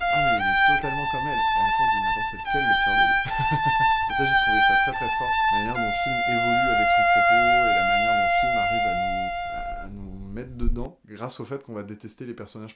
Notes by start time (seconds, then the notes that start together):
0.00 F5
0.39 G5
0.83 A5
2.44 G5
3.29 A5
4.09 G5
4.93 A5
5.74 F5